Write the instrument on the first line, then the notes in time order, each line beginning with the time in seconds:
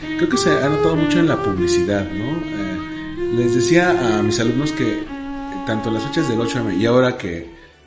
viola
0.02 D#4
0.31 G4
0.62 G#4
0.94 D4
1.27 G4
1.57 F4
1.90 D#4
3.16 F4
4.41 D#4
5.08 C#4